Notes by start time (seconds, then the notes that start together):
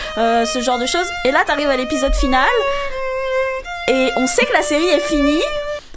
0.00 D#5
0.70 F5
1.46 D#5
2.17 C#5
2.89 C5
3.64 F5
4.36 D5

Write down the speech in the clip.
euh, ce genre de choses. Et là, t'arrives à l'épisode final et on sait que la série est finie.